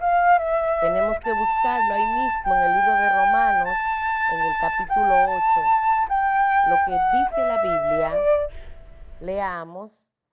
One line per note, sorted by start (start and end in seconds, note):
0.00 0.38 F5
0.38 1.19 E5
1.23 2.43 A5
2.43 3.64 G5
3.64 4.86 A5
4.88 5.26 G5
5.26 6.07 A5
6.08 6.89 G5
6.89 7.29 F#5
7.30 8.10 E5
8.10 8.51 D5